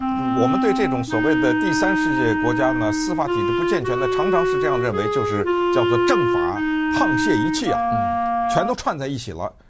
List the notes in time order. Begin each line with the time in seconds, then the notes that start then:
0.00 C4
1.07 D#4
3.25 F4
3.81 F#4
4.90 G#4
5.43 F4
6.53 D#4
7.64 A#3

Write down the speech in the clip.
我们对这种所谓的第三世界国家呢，司法体制不健全的，常常是这样认为，就是叫做政法沆瀣一气啊，嗯，全都串在一起了，